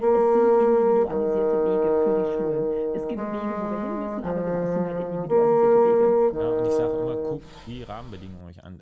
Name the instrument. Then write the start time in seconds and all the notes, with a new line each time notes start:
bassoon
0.00 A#3
1.08 D#3
3.15 G#3
4.22 F3
5.28 A#3
6.32 D#3